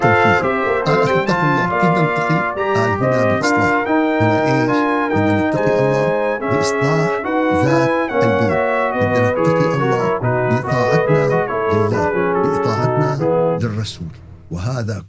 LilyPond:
<<
  \new Staff \with { instrumentName = "trumpet" } { \time 4/4 \tempo 4 = 141 f''4 e''4 f''8 g''8 a''4 | f''2 ais''4 dis''4 | f''4 g''2 gis''4 | g''4 gis''2 e''4~ |
e''4 fis''4 gis''4 fis''4 | e''4 dis''4 cis''2 | b'4 dis''4 e''8 dis''8 cis''4 | b'4 a'2 gis'4 | }
  \new Staff \with { instrumentName = "horn" } { \time 4/4 c''1 | d''2. c''4 | ais'1~ | ais'4 c''2 gis'4~ |
gis'4 b'2 cis''4~ | cis''4 b'2 ais'4 | fis'4 b'2 a'4 | gis'2 fis'4 e'4 | }
  \new Staff \with { instrumentName = "trombone" } { \time 4/4 a'4 g'4 c'4 f'4~ | f'2 g'2 | f'4 dis'2 f'4 | dis'2. cis'4~ |
cis'4 fis'4 e'4 cis'4 | fis'2 gis'4 fis'8 e'8 | dis'4 fis'4 gis'8 fis'8 e'4 | d'8 cis'4. dis'4 b4 | }
  \new Staff \with { instrumentName = "tuba" } { \time 4/4 f'4 c'8 ais8 a8 g8 f4 | ais2 g4 c'4 | d'4 dis'2 d'4 | dis'4 gis2 cis'4~ |
cis'4 dis'4 e'4 ais4~ | ais4 b4 e4 fis4 | b,4 b8 a8 gis4 a8 gis8 | fis8 f8 fis4 b,4 e4 | }
>>